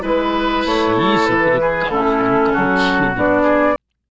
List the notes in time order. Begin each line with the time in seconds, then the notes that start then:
0.00 G#3 E4 B4
0.65 A3 C#5
0.97 A4
1.25 E3 B4
1.60 G#4
1.89 A3 C#4 E4 A4
2.52 F#3 F#4
3.15 B3 D4 D5
3.42 G#4